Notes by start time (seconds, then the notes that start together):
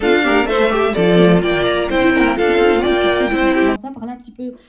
0.00 D4 F4 A4 F5
0.23 G4 A#4
0.45 A3 A4 C5 E5
0.70 G4
0.94 F3 F4 A4 D5
1.42 A#3 D5 G5
1.65 A#5
1.89 C4 E4 C5 G5
2.13 A#4
2.35 D4 F4 A4 F5
2.58 C4
2.81 A#3 D5 G5
3.29 C4 E4 C5
3.54 G4